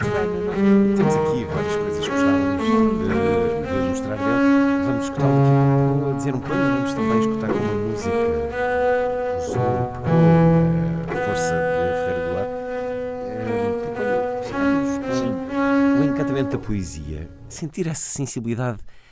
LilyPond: \new Staff \with { instrumentName = "double bass" } { \time 4/4 \tempo 4 = 116 gis4 g4 dis4 gis4 | cis'4 a4 ais4 c'4 | cis'2 cis2~ | cis8 cis'4 a4 gis4 ais8~ |
ais8 b2 b,4 e8~ | e4. b2~ b8~ | b2 ais4 b4 | cis'4 c'4 cis'2 | }